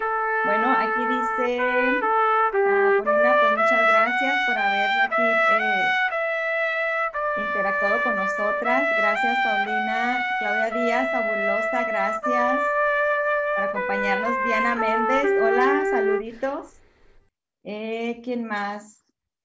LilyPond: \new Staff \with { instrumentName = "trumpet" } { \time 4/4 \tempo 4 = 118 a'2. b'4 | a'4 g'4 d''4 e''4 | fis''4 g''4 e''4 fis''4 | e''2 d''2~ |
d''4 e''4 g''4 fis''4~ | fis''4 e''2. | d''2. b'4 | c''4 a'4 g'2 | }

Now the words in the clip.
Bueno, aquí dice, ah, Paulina, pues muchas gracias por haber aquí eh, interactuado con nosotras. Gracias, Paulina. Claudia Díaz, fabulosa, gracias por acompañarnos. Diana Méndez, hola, saluditos. Eh, ¿Quién más?